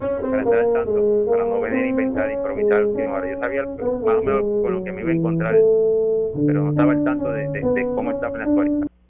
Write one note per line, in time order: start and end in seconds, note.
0.01 0.22 C#4
0.22 0.43 C4
0.45 0.85 A#3
0.85 1.26 G#3
1.26 1.68 A#3
1.70 2.12 C4
2.14 2.55 C#4
2.55 2.94 G#3
2.94 3.79 C#4
3.81 4.01 B3
4.01 4.23 A3
4.25 4.66 G#3
4.66 5.03 F#3
5.03 5.45 E3
5.49 6.34 A3
6.34 6.76 D3
6.76 7.18 D4
7.18 7.60 C#4
7.62 8.02 B3
8.02 8.44 C#4
8.44 8.86 D4